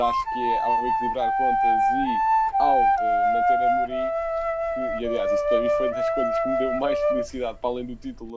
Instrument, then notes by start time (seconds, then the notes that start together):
flute
0.00 C6
0.25 A5
1.18 G5
2.05 A5
2.52 G5
2.96 F5
3.88 E5
5.03 D5
5.91 E5
6.82 D5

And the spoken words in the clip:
acho que é ao equilibrar contas e ao uh, manter a Morim, que, e aliás, isso para mim foi das coisas que me deu mais felicidade, para além do título